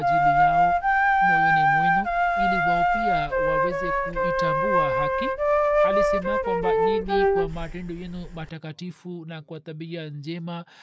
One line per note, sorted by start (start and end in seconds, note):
0.00 0.81 F5
0.81 2.04 G5
2.04 3.29 F5
3.30 3.70 C5
3.70 4.11 C#5
4.15 5.37 C5
5.37 6.21 D5
6.23 6.43 C5
6.43 6.62 A#4
6.62 7.03 A4
7.08 7.49 G4